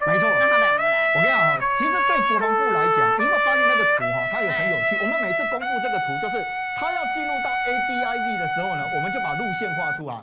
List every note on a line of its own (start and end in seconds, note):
0.00 0.78 D5
0.78 1.58 E5
1.60 2.40 C#5
2.40 3.18 A4
3.18 3.98 D5
4.00 5.60 E5
5.61 10.01 F#5